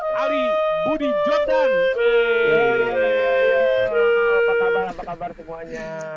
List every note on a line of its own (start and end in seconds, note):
0.00 0.97 D#5
1.00 1.46 D5
1.46 1.94 C5
1.95 2.92 A#4
2.92 3.88 C5
3.91 4.88 A#4